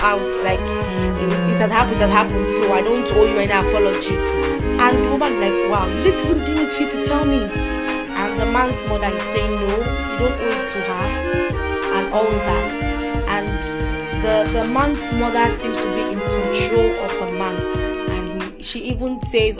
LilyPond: <<
  \new Staff \with { instrumentName = "violin" } { \time 4/4 \tempo 4 = 104 dis''2 cis''4 dis''4 | b'4 cis''4 b'4 ais'4 | gis'4 cis''4 dis''4 f''4 | dis''4 gis''4 fis''8 f''8 dis''4~ |
dis''4 f''4 g''4 gis''4 | g''4 f''2 g''4~ | g''2 f''4 dis''4 | f''2 dis''2 | }
  \new Staff \with { instrumentName = "violin" } { \time 4/4 b'2. ais'4 | gis'4. g'8 gis'4 g'4 | dis'4 ais'4 gis'2~ | gis'2 ais'4 c''4~ |
c''4 cis''2 c''4 | ais'4 c''4 ais'2~ | ais'2~ ais'8 gis'8 fis'4 | b'4 ais'2. | }
  \new Staff \with { instrumentName = "viola" } { \time 4/4 fis'4 gis'2 dis'4~ | dis'4 cis'4 dis'4. cis'8 | c'4 f'4 dis'4 cis'4~ | cis'4 dis'4 cis'4 gis'4~ |
gis'2 ais'4 dis'8 f'8 | g'4 gis'4 d'4 dis'4~ | dis'2 d'4 dis'4 | gis'8 fis'8 f'8 gis'8 fis'2 | }
  \new Staff \with { instrumentName = "cello" } { \time 4/4 b8 ais8 gis8 fis8 f4 g4 | gis4 ais4 b8 cis'8 dis'8 dis8 | gis4 ais4 c'4 cis'4~ | cis'4 c'4 ais4 gis4~ |
gis4 cis'4 c'8 ais8 c'8 d'8 | dis'8 cis'8 gis4 ais4 dis4~ | dis2 ais4 b4 | gis4 ais4 dis'2 | }
>>